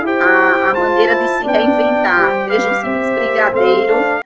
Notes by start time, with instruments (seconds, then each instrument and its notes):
0.00 tuba E4, trombone G4, horn C5
0.06 trumpet G5
0.74 trombone F4, tuba F4, trumpet A5
1.08 trombone E4
1.42 tuba B3, trombone D4, horn D5, trumpet G5
2.14 tuba G3, trombone G4, horn C5
2.47 horn B4, trumpet F5
2.83 tuba C4, horn C5, trumpet E5
3.17 tuba A#3
3.52 tuba A3, trombone C4, trumpet F5
3.87 trombone D4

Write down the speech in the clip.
A, a maneira de se reinventar, desde um simples brigadeiro